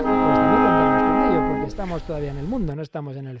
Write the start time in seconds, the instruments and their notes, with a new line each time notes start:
0.00 bassoon G#2, clarinet C4, oboe D#4, flute G#4